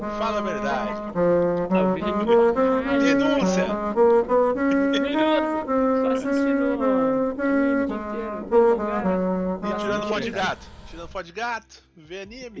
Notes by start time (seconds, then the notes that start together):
0.00 G#3
1.14 F3
1.69 F#3
2.00 G#3
2.25 A#3
2.54 C4
2.84 C#4
3.40 F#3
3.66 G#3
3.94 A#3
4.27 B3
4.54 C#4
5.13 D#4
5.66 C4
6.22 C#4
6.78 C4
7.37 C#4
7.88 G#3
8.50 A#3
8.76 G#3
9.02 F#3
9.61 G#3